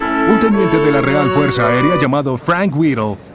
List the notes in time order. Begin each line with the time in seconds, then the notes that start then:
0.00 A2 C#4 E4 A4
0.51 A3 E4 A4 C#5
1.03 F#3 F#4 C#5
1.54 B3 B4 D5